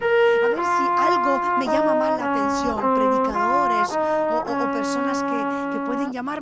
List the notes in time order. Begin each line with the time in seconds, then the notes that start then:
0.00 A#4
0.57 F4
1.66 D#4
2.20 C#4
2.81 C4
3.33 F4
3.90 D#4
4.46 C#4